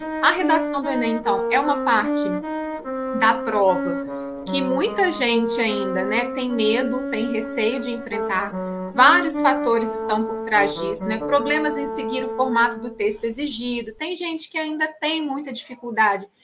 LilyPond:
\new Staff \with { instrumentName = "bassoon" } { \time 4/4 \tempo 4 = 148 dis'4 d'4 dis'4 ais4 | c'4 d'4 dis'4 c'4~ | c'4 cis'4 cis4 fis4 | gis4 ais4 c'2 |
cis'1 | a8 gis8 fis4 cis'4 d'4 | a2 d8 e8 fis8 d8 | a1 | }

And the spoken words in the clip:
A redação do Enem, então, é uma parte da prova que muita gente ainda né, tem medo, tem receio de enfrentar. Vários fatores estão por trás disso, né? Problemas em seguir o formato do texto exigido. Tem gente que ainda tem muita dificuldade